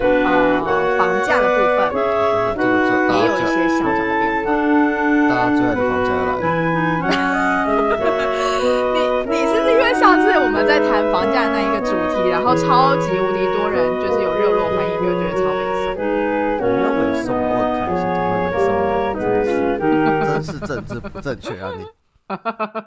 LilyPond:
<<
  \new Staff \with { instrumentName = "clarinet" } { \time 4/4 \tempo 4 = 94 b'4 fis''2 e''4 | fis''4 gis''4 a''4 fis''4~ | fis''2 gis''4 fis''4 | e''4. dis''4 e''4 fis''8~ |
fis''8 e''2 dis''4 cis''8~ | cis''4. dis''2 cis''8~ | cis''4 b'4 cis''4 dis''4 | cis''2 b'4 ais'4 | }
  \new Staff \with { instrumentName = "flute" } { \time 4/4 fis'4 cis''4 d''4 cis''4 | b'2 a'2~ | a'4 b'2 cis''8 dis''8~ | dis''8 cis''4 b'4 ais'8 gis'8 fis'8~ |
fis'8 b'4 cis''4. b'4~ | b'8 ais'4 b'2~ b'8 | ais'4 gis'4 fis'8 e'8 dis'4 | gis'4 ais'4 dis'8 f'8 g'4 | }
  \new Staff \with { instrumentName = "clarinet" } { \time 4/4 d'4 fis'4 b'4 gis'4 | fis'4 e'2 d'4~ | d'4 fis'4 e'8 dis'8 cis'4~ | cis'8 fis'2 e'4 dis'8~ |
dis'4. cis'4 dis'8 fis'8 gis'8~ | gis'8 fis'2 gis'4. | fis'4 dis'4 cis'4 b4~ | b4 ais4 b8 cis'8 dis'4 | }
  \new Staff \with { instrumentName = "tuba" } { \time 4/4 b4 ais4 b4 cis'4 | dis'4 e'4 cis'4 d'4~ | d'4 b4 e4 fis4 | gis8 ais4 b4 cis'4 dis'8~ |
dis'8 gis4 ais4 b4 e8~ | e8 fis4 b8 ais8 gis8 fis8 f8 | fis4 gis4 ais4 b4 | f4 g4 gis4 dis4 | }
>>